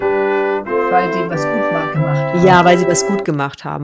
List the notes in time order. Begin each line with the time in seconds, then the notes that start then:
0.00 G3 D4 G4 B4
0.65 A3 C4 F4 C5
0.99 E4
1.28 B3 D4 G4 D5
1.94 C4 E4 E5
2.61 C#4 G4